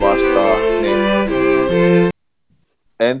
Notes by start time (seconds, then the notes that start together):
0.00 C4 E4 G4 C5
0.22 B3
0.41 A3 A4
0.68 F4
0.84 G3 B4 D5
1.07 G4
1.26 C3 E4 G4 C5
1.68 F3 F4 A4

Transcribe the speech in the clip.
vastaan, niin en